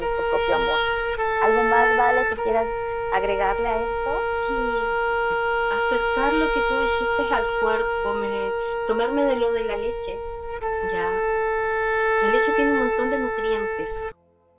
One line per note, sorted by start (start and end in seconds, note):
0.00 1.17 A#4
1.17 2.35 A4
2.37 10.60 A#4
10.61 14.12 A4